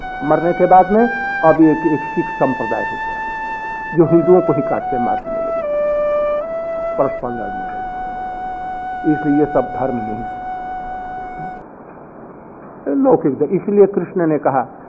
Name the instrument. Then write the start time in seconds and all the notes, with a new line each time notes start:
flute
0.00 F#5
0.97 G5
1.60 A5
4.00 E5
4.79 F#5
5.23 E5
5.62 D5
6.40 E5
7.21 F#5